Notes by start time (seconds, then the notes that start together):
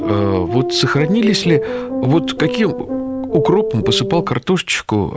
0.00 E4
0.48 F4
0.96 B3
1.19 G3
1.44 A3
1.66 B3
1.89 C4
2.37 B3
2.88 C4
3.29 A3
3.80 G3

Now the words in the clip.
Э, вот сохранились ли, вот каким укропом посыпал картошечку